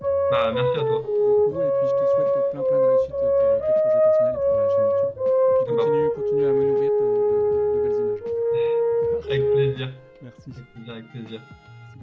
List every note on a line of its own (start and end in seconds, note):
0.00 0.51 C#5
0.51 0.77 B4
0.77 1.03 A4
1.04 1.52 G#4
1.52 2.55 C#5
2.56 3.07 C5
3.10 3.60 C#5
3.60 4.34 D#5
4.34 5.11 C#5
5.16 5.66 C5
5.66 6.15 A#4
6.15 8.20 G#4
8.21 9.23 A#4
9.24 9.76 G#4